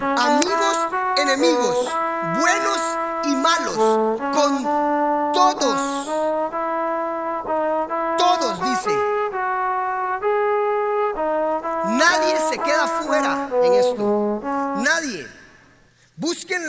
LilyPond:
\new Staff \with { instrumentName = "trombone" } { \time 4/4 \tempo 4 = 129 cis'8 d'8 e'4 fis'4 b4 | e'1 | a4 cis'4 d'2 | cis'4 dis'4 e'2 |
dis'4 e'4. fis'8 gis'4 | fis'2 gis'2 | dis'4 e'4 dis'4 e'4 | cis'4 b4 gis4 cis'4 | }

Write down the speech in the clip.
amigos, enemigos, buenos y malos, con todos. Todos, dice. Nadie se queda fuera en esto. Nadie. Busquen